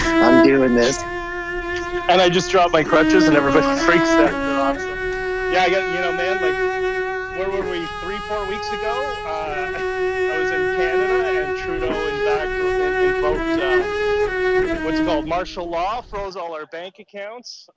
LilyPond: \new Staff \with { instrumentName = "cello" } { \time 4/4 \tempo 4 = 126 e'4 f'2.~ | f'2 dis'4 cis'4 | e'4 cis'4 fis'2~ | fis'1 |
gis'1 | fis'1~ | fis'4 gis'4 fis'2 | e'8 fis'8 gis'4 fis'8. e'16 dis'4 | }